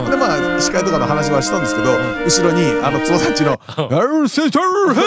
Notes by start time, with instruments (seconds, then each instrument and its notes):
0.00 bassoon G#3, cello D4, violin F4, oboe F5
0.37 bassoon F3
0.71 bassoon G3, cello D#4, violin A#4, oboe D#5
1.07 oboe F5
1.43 bassoon G#3, violin C5
2.14 bassoon A#3, cello D4, violin A#4
2.83 bassoon D#3, cello D#4, oboe G5
3.17 cello D4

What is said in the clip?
でまあ司会とかの話はしたんですけど後ろにあの坪たちの「ある選手は